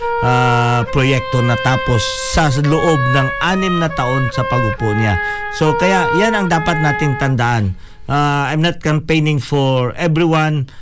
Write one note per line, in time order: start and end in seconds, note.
0.00 0.86 A#4
0.86 2.60 C5
2.62 3.46 C#5
3.46 3.89 D#5
3.89 4.32 C#5
4.32 4.76 C5
4.78 5.63 G#4
5.63 6.50 A#4
6.50 7.37 G#4